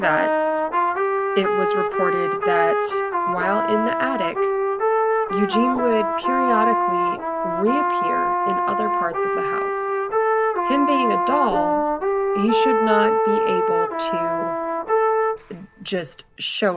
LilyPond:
\new Staff \with { instrumentName = "trombone" } { \time 4/4 \tempo 4 = 125 dis'4. f'8 g'4 gis'4 | g'4 gis'4 g'8 f'8 e'4~ | e'4 g'4 a'4 g'8 f'8 | e'4 f'2 e'4 |
f'2. g'4~ | g'4 a'4 f'2 | d'4 g'4 a'2~ | a'4 e'2 a'4 | }